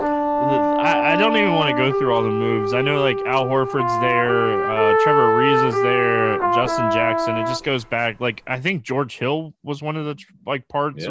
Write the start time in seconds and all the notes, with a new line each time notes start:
0.00 D4
1.89 G4
3.77 F4
4.27 G4
4.75 A4
5.72 G4
6.40 F4
6.65 E4